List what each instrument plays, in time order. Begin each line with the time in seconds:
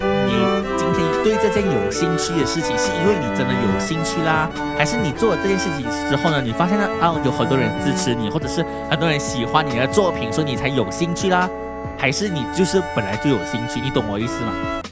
0.00 cello G3, saxophone G4, clarinet B4, violin D5
0.30 saxophone F#4, clarinet A4
0.62 cello C4, saxophone E4, clarinet G4, violin E5
0.94 cello B3
1.28 cello A3, saxophone A4, clarinet C5
1.61 saxophone G4, clarinet B4
1.92 cello D4, saxophone F#4, clarinet A4, violin F#5
2.26 cello C#4, saxophone E4
2.58 cello B3, saxophone D4, clarinet B4
2.90 cello A3
3.20 cello G3, violin E5
3.87 cello A3, saxophone C#4, clarinet A4
4.49 cello D3, saxophone D4, violin F#5
5.14 cello C#4, saxophone E4, violin G5
5.79 saxophone D4, cello D4, violin F#5
6.45 cello A3, saxophone C#4, violin E5
7.07 cello D3, saxophone D4, violin F#5
7.42 cello E3
7.74 cello F#3
8.08 cello D3
8.37 cello A3, saxophone C#4, violin E5
12.24 cello D4, saxophone D4, violin F#5
14.20 cello C#4, saxophone E4, violin E5